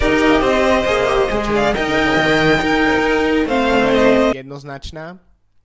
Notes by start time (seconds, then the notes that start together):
0.00 D#4 G4 A#4 D#5
0.41 C4 C5
0.85 A#3 G#4
1.06 G4
1.30 G#3 G#4
1.53 D5 F5
1.73 D#4 A#4 D#5 G5
2.16 D#3
2.58 D#4 A#4
3.45 A3 C4 C5 F5
3.94 D#5